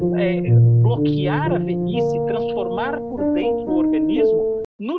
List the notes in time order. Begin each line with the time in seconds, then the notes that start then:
0.00 F3
0.46 A#2
0.94 D3
1.44 F3
1.93 A#3
3.18 D4
3.42 A#3
3.66 D#4
4.15 A3